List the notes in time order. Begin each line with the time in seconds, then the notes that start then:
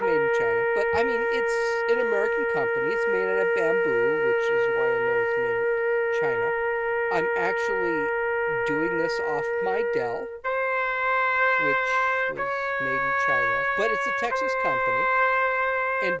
0.00 A#4
10.44 C5
12.37 C#5
14.30 C5